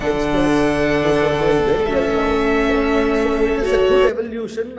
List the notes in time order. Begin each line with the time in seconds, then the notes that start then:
0.00 D3 D4 A4 F#5
1.84 A3 C#4 E5
3.62 F#4 C#5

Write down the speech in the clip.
youngsters those who are doing very well now you know. So it is a good evolution